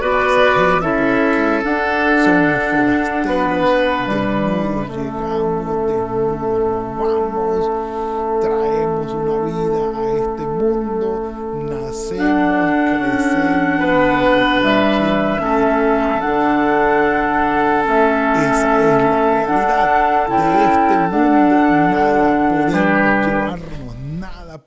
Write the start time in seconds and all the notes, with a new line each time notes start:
0.00 B3 F#4 B4 D5
0.80 C#4 E4 A4 E5
1.63 D4 F#5
3.26 B3 B4
4.06 G3 E5
4.87 A3 C#4 A4
12.16 D4 F#5
12.98 C#4
13.79 B3 B4
14.62 G3 E5
15.38 A3 C#4 A4
16.20 D3 D4 F#5
17.83 A3 C#4 E5
19.46 D4 F#5
20.27 C#4 E4 G5
21.10 D4 F#5
21.89 D3
22.71 G3 G4 B4